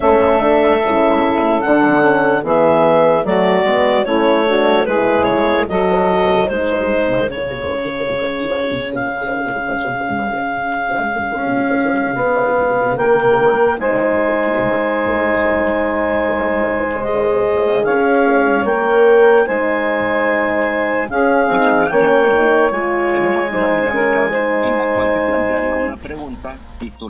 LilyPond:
<<
  \new Staff \with { instrumentName = "clarinet" } { \time 4/4 \tempo 4 = 74 e''2 fis''4 e''4 | d''4 cis''4 b'8 cis''8 dis''4 | c''4 cis''2 f''4~ | f''1 |
g''4 gis''2.~ | gis''4 dis''4 f''4 g''4 | gis''2 f''4 g''4 | gis''1 | }
  \new Staff \with { instrumentName = "saxophone" } { \time 4/4 a'2. gis'4 | fis'4 e'8 fis'8 gis'4 a'4 | gis'1~ | gis'1 |
ais'4 c''2.~ | c''2 cis''2 | c''2 gis'4 cis''4~ | cis''4 c''8 ais'8 c''2 | }
  \new Staff \with { instrumentName = "horn" } { \time 4/4 cis'8 d'8 e'4 d'8 cis'8 b4 | a8 b8 cis'8 d'8 e'4 fis'4 | dis'4 cis'2.~ | cis'1~ |
cis'4 dis'2.~ | dis'4 gis'2 ais'4 | dis'2 cis'8 dis'8 cis'8 dis'8 | f'4 dis'8 cis'8 dis'2 | }
  \new Staff \with { instrumentName = "bassoon" } { \time 4/4 a4 cis4 d4 e4 | fis8 gis8 a4 gis4 fis4 | gis4 cis2.~ | cis2 cis'4 b4 |
ais4 gis2.~ | gis2 cis'4 ais4 | gis2 cis'8 c'8 ais4 | gis1 | }
>>